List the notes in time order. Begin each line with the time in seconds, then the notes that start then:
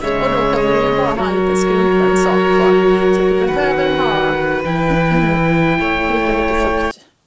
0.00 C#3 G#3 C#5 E5
0.56 D#5
1.16 F#3 F#4 A#4 C#5
3.46 D#3 B4 F#5
4.64 E3 E4 G5
5.79 A3 C#5